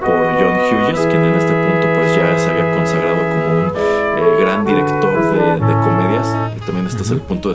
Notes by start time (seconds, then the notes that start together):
0.00 B3 F#4 B4 D#5
0.93 E3 G#4 E5
3.74 G#3 E4 D5
4.19 A3 A4 C#5
4.64 D3 F#4 B4
5.10 E3 E4 G#4
5.36 D4
5.58 A2 C#4 E4 A4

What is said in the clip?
por John Hughes quien en este punto pues ya se había consagrado como un eh, gran director de, comedias. También este es el punto de